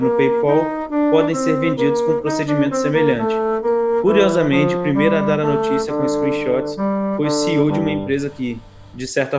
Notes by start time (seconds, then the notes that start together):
0.00 A#3
0.46 D#4
0.89 D4
1.31 C4
1.76 A#3
2.25 D#4
2.46 D4
2.70 C4
2.92 A#3
3.17 A3
3.62 A#3
4.04 E3
4.50 F3
4.93 G3
5.41 A3
5.85 D3
6.76 G3
7.21 D3
7.67 G2